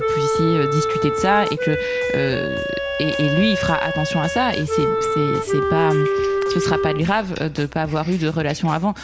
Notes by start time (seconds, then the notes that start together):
0.00 A4
1.57 B4
2.31 C#5
4.68 A4
5.47 G4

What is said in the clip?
puissiez discuter de ça et que et, lui, il fera attention à ça et c'est c'est c'est pas ce sera pas grave de pas avoir eu de relation avant.